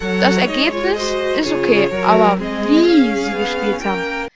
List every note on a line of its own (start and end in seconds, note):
0.00 0.46 F#3
0.00 0.44 A4
0.00 0.95 C#5
0.00 0.47 F#5
0.44 1.41 G#3
0.44 0.68 D#4
0.44 0.71 D#5
0.72 0.96 F4
0.72 0.93 C#5
0.93 1.43 F#4
0.93 1.43 C5
0.93 1.40 D#5
1.41 1.90 C#3
1.41 1.91 F4
1.41 1.90 G#4
1.41 2.36 C#5
1.90 2.38 F#3
1.90 2.36 F#4
1.90 2.38 A#4
2.36 2.85 G#3
2.36 2.84 C4
2.36 3.81 G#4
2.36 2.84 D#5
2.84 3.31 C#4
2.84 4.28 C#4
2.84 3.80 F5
3.31 3.79 B3
3.80 4.28 A#3
3.80 4.28 A#4
3.80 4.27 G5